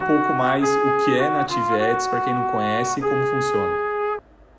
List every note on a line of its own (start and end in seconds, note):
0.00 0.60 F#4
0.61 1.18 G#4
1.18 1.48 F#4
1.49 1.79 F4
1.79 2.99 F#4
3.01 4.19 G#4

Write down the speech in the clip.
pouco mais o que é Native Ads para quem não conhece e como funciona.